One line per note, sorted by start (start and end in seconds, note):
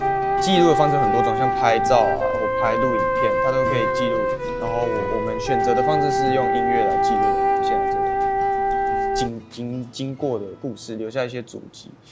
0.00 2.18 G4
2.19 4.37 C5
4.37 5.45 B4
5.45 9.27 G4